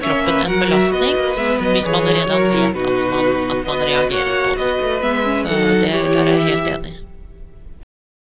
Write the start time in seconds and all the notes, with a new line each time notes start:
0.00 A#3 C#4 C#5 E5
0.23 B4
0.45 F#3 F#4 A#4 F#5
0.71 E5
0.89 B3 B4 D#5
1.14 A#3
1.35 G#3 B3 E5
1.59 F#3 D#5
1.84 E3 G#4 C#5
2.25 F#3 F#4 A#4
2.52 E4
2.72 B2 D#4 F#4 B4
3.63 B3 F#4 B4 D#5
4.09 A#3 C#5 F#5
4.55 B3 B4 D#5
4.80 A3
5.01 G#3 B3 E5
5.24 C#4
5.44 F#3 A4 F#5
5.50 D#4
5.91 E3 E4 G4 C#5
6.37 E5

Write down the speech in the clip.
kroppen en belastning hvis man redan vet at man, at man reagerer på det. Så det, der er jeg helt enig.